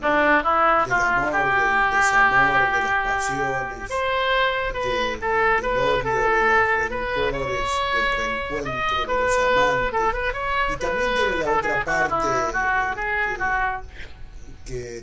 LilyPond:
\new Staff \with { instrumentName = "oboe" } { \time 4/4 \tempo 4 = 139 d'4 e'4 f'4 g'4~ | g'1~ | g'4 c''2 b'4 | a'4 b'4 a'2 |
b'4 cis''2. | dis''4 b'2 a'8 b'8 | cis''4 b'4. a'8 gis'8 fis'8 | e'4 fis'4 gis'4 fis'4 | }